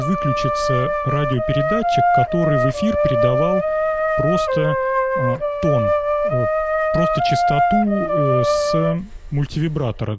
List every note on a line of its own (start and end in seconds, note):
0.00 1.34 D5
1.36 1.80 D#5
1.81 2.26 F5
2.27 2.72 D#5
2.73 3.60 D5
3.60 4.47 D#5
4.47 5.37 C5
5.39 6.28 D5
6.29 7.18 D#5
7.18 7.85 F5
7.86 8.08 D#5
8.08 8.97 D5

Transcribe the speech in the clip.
выключиться радиопередатчик, который в эфир передавал просто э, тон, э, просто частоту э, с мультивибратора